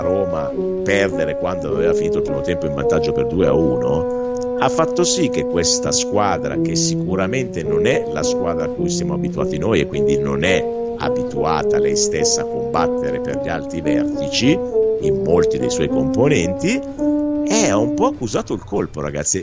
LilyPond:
\new Staff \with { instrumentName = "tuba" } { \time 4/4 \tempo 4 = 106 cis'4 fis4 cis'4 gis4 | cis'4 ais4 b2~ | b2.~ b8 e8~ | e8 fis4 gis8 ais8 b4 f8~ |
f8 fis4 gis4 ais4 b8 | ais8 gis4 ais4 b4 cis'8~ | cis'8 d'8 cis'8 b8 a8 g8 a8 b8 | c'4 cis'4 d'2 | }